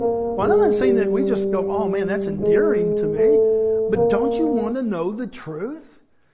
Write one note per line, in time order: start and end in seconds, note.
0.00 0.39 A#3
0.41 0.79 G#3
0.79 2.37 G3
2.40 3.15 G#3
3.15 3.94 A3
3.95 4.72 A#3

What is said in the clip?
Well, I'm not saying that we just go, oh man, that's endearing to me. But don't you want to know the truth?